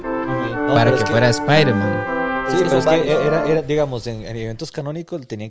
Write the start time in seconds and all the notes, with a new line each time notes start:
0.00 C3 E4 A4 C5
0.26 G4
0.50 D3 D4 F#4 A4
1.51 G3 G4 B4
1.79 F3
2.04 E3 C4 C5
2.32 C3
2.51 F3 A4
2.83 E3
3.04 F3 A3 F4 D5
3.33 D3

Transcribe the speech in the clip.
No, para que, es fuera Spider-Man. Pero sí, es que pero es que era, era, digamos, en, en eventos canónicos tenían